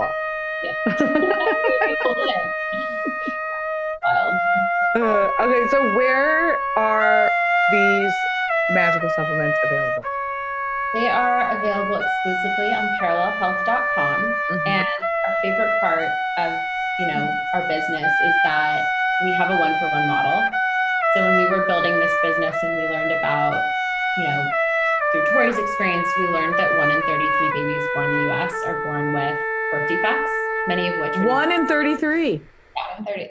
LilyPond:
\new Staff \with { instrumentName = "trumpet" } { \time 4/4 \tempo 4 = 60 dis''1 | f''4 cis''2 f''4 | fis''8 e''8 dis''4 cis''2 | fis''4 d''2 e''4 |
fis''2 g''8 fis''4 g''8~ | g''8 fis''8 e''8 d''4 e''4 fis''8~ | fis''8 e''8 d''8 cis''4 d''8 cis''8 b'8~ | b'8 a'2.~ a'8 | }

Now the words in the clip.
off. Yes. Wild. Uh, okay, so where are these magical supplements available? They are available exclusively on perelelhealth.com. Mhm. And our favorite part of, you know, our business is that we have a one for one model. So when we were building this business and we learned about, you know, through Tori's experience, we learned that one in 33 babies born in the US are born with birth defects, many of which are One in 33. I'm 30.